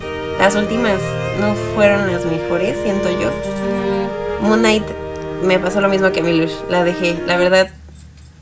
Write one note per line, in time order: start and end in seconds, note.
0.00 0.35 D#4
0.00 1.35 G4
0.00 0.67 A#4
0.00 2.03 D#5
0.35 0.69 D4
0.67 0.98 C4
0.67 2.04 C5
0.98 1.32 A#3
1.36 2.03 A3
1.36 3.40 F4
2.03 2.71 A#3
2.03 7.48 A#4
2.03 4.78 D5
2.74 3.42 G#3
3.43 4.09 G3
3.43 4.09 G4
4.09 4.77 A#3
4.09 4.42 G#4
4.42 4.76 F4
4.76 6.81 D#3
4.76 7.15 G4
4.76 7.48 D#5
6.81 7.15 D#4
7.15 7.48 C#4
7.15 7.48 F4